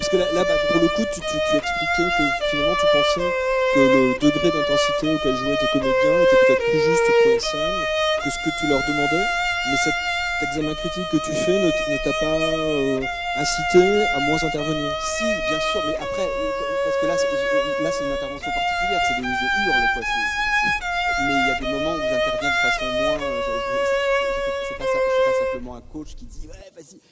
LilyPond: \new Staff \with { instrumentName = "violin" } { \time 4/4 \tempo 4 = 75 d''4. dis''8 f''4 d''4 | c''4~ c''16 d''4 dis''4 c''8.~ | c''16 ais'4 dis''4 f''4.~ f''16~ | f''4~ f''16 dis''2~ dis''8.~ |
dis''16 f''2 dis''4.~ dis''16 | cis''2. f''4 | g''4 gis''4 f''4 dis''4 | f''8 dis''8 cis''2 c''4 | }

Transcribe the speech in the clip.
Parce que là, là, pas- pour parle- le coup, tu, tu- tu expliquais que finalement, tu pensais que le degré d'intensité auquel jouaient tes comédiens était peut-être plus juste pour la scène que ce que tu leur demandais, mais examen critique que tu fais ne, t'a pas euh, incité à moins intervenir? Si, bien sûr, mais après, parce que là, là, c'est une intervention particulière, c'est des, je hurle, quoi. mais il y a des moments où j'interviens de façon moins, je, je, je fais, pas ça, je suis pas simplement un coach qui dit, ouais, vas-y.